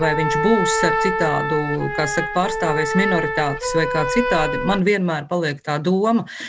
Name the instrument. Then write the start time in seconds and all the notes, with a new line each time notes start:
oboe
0.00 A4
1.78 G#4
2.42 A4
3.61 B4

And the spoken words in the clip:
vai viņš būs ar citādu, kā saka, pārstāvēs minoritātes vai kā citādi, man vienmēr paliek tā doma,